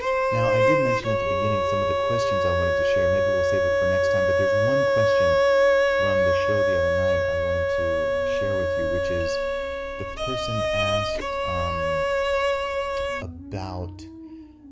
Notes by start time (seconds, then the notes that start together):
0.00 C5
1.03 C#5
10.16 D#5
11.20 C#5